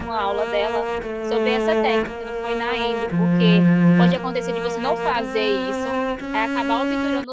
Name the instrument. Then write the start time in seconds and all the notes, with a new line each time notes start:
cello
0.00 A#3
1.02 A3
2.06 A#3
3.11 F3
4.15 A#3
5.15 C4
6.20 C#4